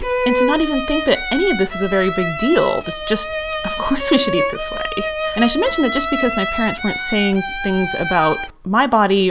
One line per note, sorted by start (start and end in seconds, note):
0.02 0.56 B4
0.56 1.12 D#5
1.12 1.69 F#5
1.70 2.83 E5
2.83 3.96 D#5
3.99 4.54 C#5
4.54 5.64 D#5
5.64 6.78 E5
6.78 7.34 F#5
7.35 8.48 G5